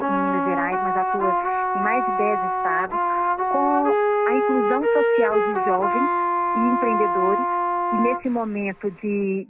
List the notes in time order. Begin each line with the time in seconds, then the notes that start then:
0.00 C#4
0.71 F#4
1.20 F4
1.44 F#4
2.91 F4
3.38 F#4
3.85 G#4
4.82 A#4
5.30 G#4
5.54 F#4
5.81 F4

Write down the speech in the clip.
em Minas Gerais, mas atua em mais de 10 estados, com a inclusão social de jovens e empreendedores. E nesse momento de,